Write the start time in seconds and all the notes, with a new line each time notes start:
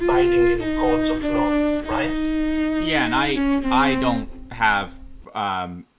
0.00 F4
0.60 D#4
1.22 D4
1.84 D#4
3.34 C#4
3.62 C4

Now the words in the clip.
binding in courts of law, right? Yeah, and I I don't have um,